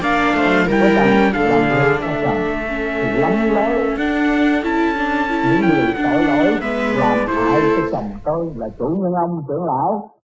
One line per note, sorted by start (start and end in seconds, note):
0.00 0.33 A#3
0.00 0.67 D4
0.00 0.34 D5
0.00 0.69 F5
0.33 0.66 A3
0.33 0.65 C5
0.65 1.33 G3
0.65 1.01 E4
0.65 1.31 A#4
0.65 1.33 G5
1.01 1.31 C#4
1.31 2.02 D3
1.31 2.63 D4
1.31 1.67 A4
1.31 1.99 F5
1.69 2.01 G#4
2.01 3.96 A3
2.01 6.61 A4
2.01 3.97 E5
2.68 3.99 C#4
3.96 4.62 D4
3.96 4.63 F#5
4.62 5.94 C#4
4.62 4.95 E4
4.62 5.61 A5
4.95 5.28 D4
5.29 5.95 E4
5.61 5.94 G5
5.94 6.61 D4
5.94 6.60 F#5
6.60 7.27 G#3
6.60 7.27 B3
6.60 7.27 B4
6.60 6.93 E5
6.97 7.27 D5
7.27 7.93 A3
7.27 7.92 E4
7.27 7.97 A4
7.27 7.93 C5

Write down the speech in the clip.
ăn của trần, làm việc cho trần, thì lắm lối những người tội lỗi làm hại cho chồng tôi là chủ nhân ông, trưởng lão.